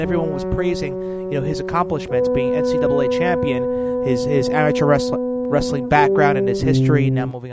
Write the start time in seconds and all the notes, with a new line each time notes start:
0.02 F#3
2.08 B3
5.93 G3
6.60 C3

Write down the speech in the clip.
everyone was praising, you know, his accomplishments, being NCAA champion, his his amateur wrestling wrestling background and his history. Now moving